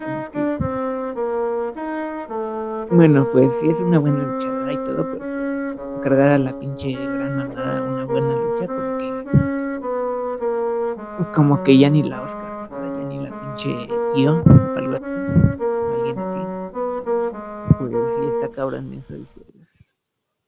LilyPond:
\new Staff \with { instrumentName = "bassoon" } { \time 4/4 \tempo 4 = 104 dis'8 d'8 c'4 ais4 dis'4 | a4 ais2 c'4~ | c'4 cis'4 cis2 | cis'4 c'4 ais4 c'4 |
cis'4 b4 ais4 gis4 | fis4 gis4 cis4 gis4 | ais4 c'4 cis'4 ais4 | fis4 b8 ais8 gis4 ais4 | }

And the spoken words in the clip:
como que, bueno, pues sí es una buena luchadora y todo, pero pues cargar a la pinche gran mamada una buena lucha, como que, como que ya ni la Oscar, ¿verdad? Ya ni la pinche Io, o algo así, o alguien así. Pues sí está cabrón eso y pues